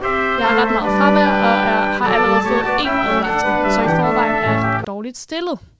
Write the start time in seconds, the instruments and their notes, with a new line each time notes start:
0.00 double bass C4, trombone G4, oboe C5, trumpet E5
0.42 double bass A3, trombone A4, trumpet F5
0.65 trumpet E5
0.80 double bass G3, trombone D4, oboe B4, trumpet D5
1.24 trumpet G5
2.02 double bass F#3, trombone A4, oboe D5, trumpet A5
2.22 double bass G3
2.43 double bass A3, trombone G4, oboe C#5
2.63 double bass B3, trombone F#4, oboe D5
2.83 double bass C#4, trombone E4, oboe E5, trumpet G5
3.06 double bass A3, trombone C#4
3.23 trombone D4, double bass D4, oboe A4, trumpet F#5
3.42 double bass B3, oboe B4
3.62 double bass G3, trumpet E5
3.84 double bass E3, oboe G4, trumpet F#5
3.98 oboe A4, trumpet E5 G5
4.05 double bass A3
4.43 double bass A2, trombone C#4
4.61 oboe G4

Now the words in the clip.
Jeg har ret meget fravær, og jeg har allerede fået en advarsel, så i forvejen er jeg ret dårligt stillet.